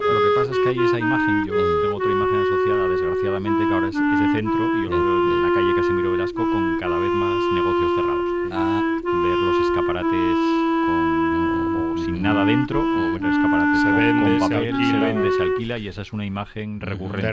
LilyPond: \new Staff \with { instrumentName = "clarinet" } { \time 4/4 \tempo 4 = 123 gis'4 fis'8 f'8 dis'4 gis'4 | fis'2. e'4 | d'4 e'4 f'2~ | f'4 e'4 f'2~ |
f'4. e'4 f'4.~ | f'8 e'2.~ e'8~ | e'4 d'4 e'4 d'4~ | d'2 cis'4 fis'4 | }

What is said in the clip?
Bueno, Lo que pasa es que hay esa imagen, yo Sí. tengo otra imagen asociada, desgraciadamente, que ahora es ese centro, y yo Sí, lo veo en la calle Casimiro Velasco con cada vez más negocios cerrados. ah, Ver los escaparates con, o- sin nada dentro, o ver escaparates Se con, vende, con se papel, se, alquila. vende, se alquila, y esa es una imagen recurrente.